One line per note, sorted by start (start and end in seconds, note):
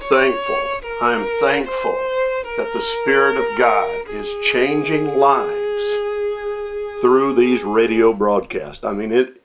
0.00 0.81 C#5
0.82 1.63 A#4
1.65 2.43 C5
2.43 4.05 A#4
4.05 8.11 G#4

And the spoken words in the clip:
thankful. I am thankful that the Spirit of God is changing lives through these radio broadcasts. I mean, it